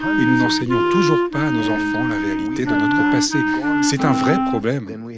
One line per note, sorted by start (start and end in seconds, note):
0.00 0.64 D#4
0.67 1.30 F4
1.30 2.62 D#4
2.63 3.28 D4
3.28 3.60 D#4
3.60 3.93 D4
3.95 4.61 C4